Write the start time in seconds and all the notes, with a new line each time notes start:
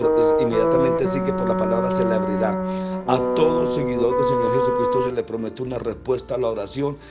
0.00 D#3
0.50 E3
1.02 F#3
3.04 B2
4.08 B3